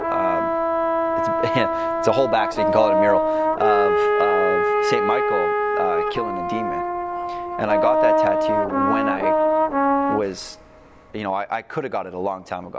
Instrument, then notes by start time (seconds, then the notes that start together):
trombone
0.00 E4
2.55 D#4
3.59 G#4
6.14 F4
7.65 D#4
8.69 C#4
9.21 D#4
9.70 C#4